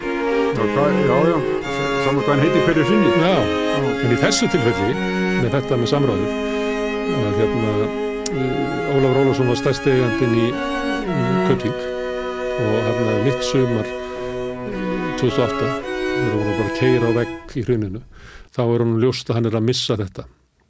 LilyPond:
<<
  \new Staff \with { instrumentName = "violin" } { \time 4/4 \tempo 4 = 110 ais'4 c''2 f''4 | dis''4 cis''4 dis''4 f''4~ | f''4 fis''4 dis''2~ | dis''2.~ dis''16 f''8.~ |
f''4~ f''16 gis''2 fis''8.~ | fis''16 e''4 dis''2~ dis''8.~ | dis''2. b'4 | e''4 fis''4 gis''2 | }
  \new Staff \with { instrumentName = "violin" } { \time 4/4 f'8 g'8 gis'2 cis''4 | c''4 ais'4 gis'2 | ais'2 gis'2~ | gis'1~ |
gis'2~ gis'16 cis''4.~ cis''16~ | cis''16 ais'4 b'2~ b'8.~ | b'2. fis'4 | cis''4 b'2. | }
  \new Staff \with { instrumentName = "viola" } { \time 4/4 cis'4 dis'4 f'8 fis'8 gis'4~ | gis'8 fis'8 f'4 dis'4 cis'4~ | cis'2 c'2~ | c'2.~ c'16 cis'8.~ |
cis'2~ cis'16 e'4 cis'8.~ | cis'16 fis'2.~ fis'8.~ | fis'2. dis'4 | gis'4 fis'4 e'2 | }
  \new Staff \with { instrumentName = "cello" } { \time 4/4 ais4 gis8 fis8 f8 dis8 cis4 | gis4 ais4 c'4 cis'4 | ais4 fis4 gis2~ | gis2.~ gis16 cis'8.~ |
cis'2.~ cis'16 ais8.~ | ais16 fis4 b2~ b8.~ | b2 b,4 b4 | cis'4 dis'4 e'2 | }
>>